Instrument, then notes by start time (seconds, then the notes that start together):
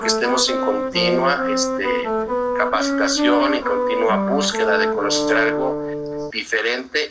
bassoon
0.00 A3
0.22 B3
0.46 C4
0.93 F3
1.36 C4
1.82 B3
2.03 A3
2.27 B3
2.73 C#4
3.15 D4
3.62 B3
4.08 G3
4.51 A3
4.96 D3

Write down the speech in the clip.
que estemos en continua este, capacitación, en continua búsqueda de conocer algo diferente